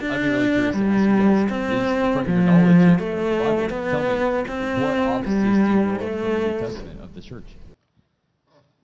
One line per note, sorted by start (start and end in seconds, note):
0.00 0.73 D4
0.73 1.48 G3
1.49 2.24 C4
2.27 2.99 F3
2.99 3.69 A3
3.69 4.44 B3
4.47 5.22 C4
5.25 5.99 G3
5.99 6.74 A3